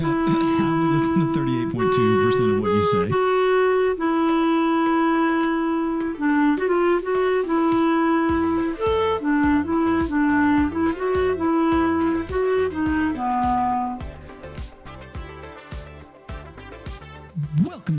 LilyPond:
\new Staff \with { instrumentName = "clarinet" } { \time 4/4 \tempo 4 = 137 e'1 | fis'2 gis'4 fis'4~ | fis'4 e'2.~ | e'2 d'4 fis'16 f'8. |
fis'4 e'2. | a'4 d'4 e'4 d'4~ | d'8 e'8 fis'4 e'2 | fis'4 dis'4 b2 | }